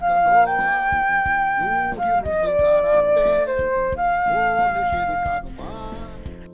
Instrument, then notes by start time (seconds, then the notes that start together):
flute
0.00 F5
0.45 G5
1.97 F5
2.22 D#5
2.46 D5
3.46 C5
3.96 F5